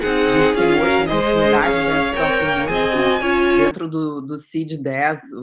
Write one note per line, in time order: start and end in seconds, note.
0.00 0.54 C4
0.00 0.56 D#4
0.00 0.79 G#4
0.00 0.54 F#5
0.54 1.07 C#4
0.54 0.81 F4
0.54 1.06 F5
0.79 1.07 F#4
0.79 1.05 A#4
1.06 1.60 G#3
1.06 2.14 G#4
1.06 1.62 C5
1.06 1.59 D#5
1.60 2.13 C#4
1.60 2.70 C#5
1.60 2.14 F5
2.14 2.42 C4
2.14 2.66 A#4
2.14 2.66 G5
2.42 2.68 A#3
2.66 3.21 C4
2.66 2.92 G#4
2.66 3.20 D#5
2.66 3.71 G#5
2.92 3.18 F#4
3.20 3.71 C#4
3.20 3.71 F4
3.20 3.71 C#5